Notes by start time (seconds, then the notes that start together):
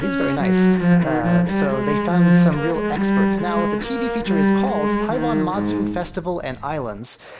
0.00 C#4
0.39 F#3
0.80 F3
1.03 D#3
1.24 F3
1.49 G3
1.69 G#3
2.10 F3
2.53 A#3
2.74 G#3
2.97 G3
3.38 G#3
3.82 A#3
4.25 G3
4.67 G#3
5.09 D#3
5.54 G#2